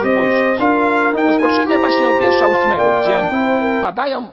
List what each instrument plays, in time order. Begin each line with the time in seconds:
0.00 tuba C4, trombone G4, horn C5, trumpet D#5
0.59 tuba D4, trombone F4, horn A#4, trumpet F5
1.13 trombone D#4, tuba D#4, trumpet G5
1.38 trombone F4, trumpet G#5
1.65 tuba E4, trombone G4, horn C5, trumpet A#5
2.20 tuba F4, trumpet A5
2.52 trombone F4
2.76 tuba A#3, horn D5, trumpet G5
3.04 trombone E4
3.19 trombone D4
3.30 tuba C4, trombone E4, horn C5
3.61 horn A#4